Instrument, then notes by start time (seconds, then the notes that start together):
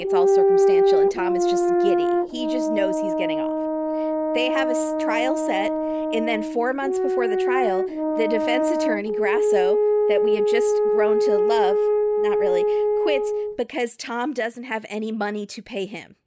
horn
0.00 G4
1.15 F4
2.28 D#4
6.81 F#4
7.88 D#4
9.05 G#4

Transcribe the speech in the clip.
It's all circumstantial. And Tom is just giddy. He just knows he's getting off. They have a trial set. And then four months before the trial, the defense attorney, Grasso, that we have just grown to love, not really, quits because Tom doesn't have any money to pay him